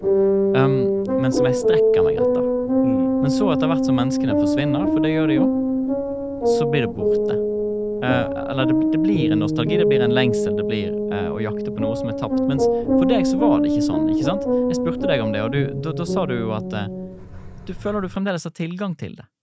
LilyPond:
\new Staff \with { instrumentName = "tuba" } { \time 4/4 \tempo 4 = 112 g2 c'8 b8 a4 | b4 c'2. | d'4 dis'4 c'4 cis'4 | ais4 gis2 cis'4 |
dis'4 dis4 gis2~ | gis2 cis'4 c'8 ais8 | c'4 d'4 dis'8 cis'8 b4 | cis'4 cis4 fis2 | }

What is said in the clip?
Um, men som jeg strekker meg etter. Mm. Men så etter hvert som menneskene forsvinner, for det gjør de jo, så blir det borte. Eh, eller det, det blir en nostalgi, det blir en lengsel, det blir uh, å jakte på noe som er tapt. Mens for deg så var det ikke sånn, ikke sant? Jeg spurte deg om det, og du, da, da sa du jo at, uh, at du føler du fremdeles har tilgang til det.